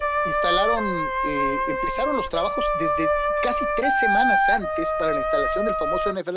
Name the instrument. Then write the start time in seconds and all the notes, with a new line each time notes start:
flute
0.00 D5
0.76 C5
2.32 D5
3.82 G5
4.60 D#5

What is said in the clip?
instalaron, empezaron los trabajos desde casi tres semanas antes para la instalación del famoso NFL